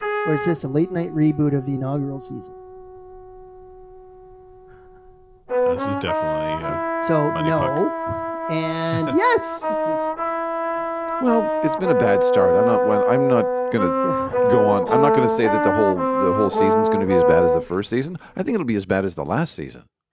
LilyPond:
\new Staff \with { instrumentName = "trombone" } { \time 4/4 \tempo 4 = 109 gis'4 fis'2.~ | fis'1~ | fis'2 b8 cis'8 dis'4 | e'1~ |
e'4. dis'4 e'4.~ | e'8 dis'4 b2~ b8~ | b4 c'4 b4 a4 | d'4 c'4 a4 b4 | }